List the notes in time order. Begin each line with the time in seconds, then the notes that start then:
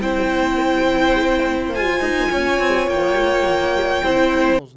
0.00 C4 E4 C5 G5
1.74 F4 G#5
2.00 D#4
2.31 C#4 C#5
2.59 C4
2.87 A#3 G5
4.03 C4 E4 C5